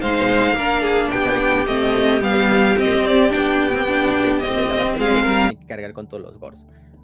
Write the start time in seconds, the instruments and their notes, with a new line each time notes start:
0.00 cello G#3, viola D#4, violin C5 F5
0.53 cello A#3, viola D4, violin A#4
0.81 violin G#4
1.10 cello B3, violin G4 G5
1.66 cello A3, viola C4, violin D#5
2.20 cello G3, viola B3, violin F5
2.76 viola C4, cello C4, violin D#5
3.05 violin D5
3.29 cello B3, viola D4, violin G5
3.72 viola C4
3.87 viola D4
4.39 cello C4, violin D#5
4.46 viola C4
4.97 cello G#3, violin G#4 F5
5.22 cello G3, violin A#4